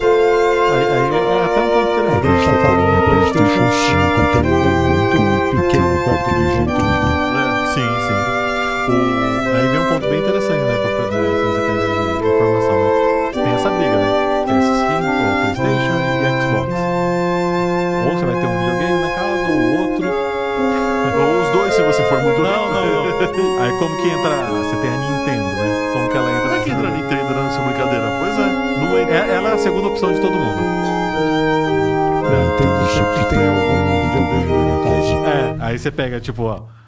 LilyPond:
<<
  \new Staff \with { instrumentName = "violin" } { \time 4/4 \tempo 4 = 54 f''4 d''4 c''8 ais'8 f''4 | g''4 a''4 g''4 f''4 | e''4 d''4 e''4 c''4 | d''4 e''8 f''8 g''4 a''4~ |
a''8 gis''4. f''2~ | f''4 ais''4 gis''4. fis''8 | f''2. g''4~ | g''4 f''2 dis''4 | }
  \new Staff \with { instrumentName = "flute" } { \time 4/4 c''4 ais'4 dis''4 d''4 | c''2 d''2~ | d''8 c''8 b'2 a'4 | g'2 c''2~ |
c''2 cis''4. dis''8 | cis''2. c''4 | gis'2 ais'4. gis'8 | ais'8 g'8 c''4 ais'2 | }
  \new Staff \with { instrumentName = "saxophone" } { \time 4/4 f'2 a'4 ais'4 | g'4 f'4 d'4 g'4~ | g'2 e'2 | d'4 c'8 d'8 e'4 f'4~ |
f'2 gis'4 ais'8 c''8 | ais'4 fis'8 f'8 dis'8 cis'8 dis'4 | cis'2. dis'4~ | dis'2 d'4 g'4 | }
  \new Staff \with { instrumentName = "tuba" } { \time 4/4 a4 ais4 c'4 d'4 | e'4 f'4 b2 | c'4 g4 gis4 a4 | b4 c'4 c4 f4~ |
f4 f'8 dis'8 cis'8 c'8 ais8 a8 | ais8 gis8 fis4 gis2 | cis4 cis'8 c'8 ais8 gis8 g8 f8 | dis4 gis4 ais4 dis4 | }
>>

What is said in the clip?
Aí, aí é até um ponto É, interessante. a gente está falando de PlayStation 5, que ainda é muito pequeno perto dos outros, né? É. Sim, sim. O, aí vem um ponto bem interessante, né? Que eu, assim, você pega de informação, né? Você tem essa briga, né? PS5, ou PlayStation e, e Xbox. Ou você vai ter um videogame na casa, ou outro. Ou os dois, se você for muito Não, rico. não, não. Aí como que entra. Você tem a Nintendo, né? Como que ela entra Como é que entra a? Nintendo nessa brincadeira? Pois é, não entra. É, ela é a segunda opção de todo mundo. A Nintendo sempre tem algum videogame na casa. É, aí você pega, tipo, ó,